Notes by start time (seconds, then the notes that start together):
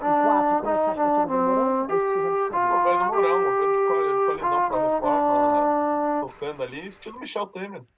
0.00 D4
0.64 D#4
0.96 D4
1.27 C4
1.88 G4
2.52 F4
3.12 G4
4.42 F4
4.70 D#4
5.02 D4